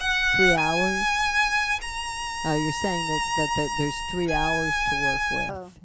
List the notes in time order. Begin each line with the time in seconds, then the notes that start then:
0.00 F#5
0.57 G#5
1.81 A#5
4.28 G#5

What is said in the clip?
Three hours. Oh, you're saying that, that, that there's three hours to work with Oh.